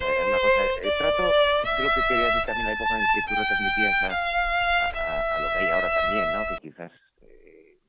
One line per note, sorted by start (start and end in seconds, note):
0.00 0.79 C5
0.83 1.64 D5
1.64 2.46 E5
2.47 3.27 A5
3.27 4.09 G5
4.10 4.92 F5
4.94 6.58 E5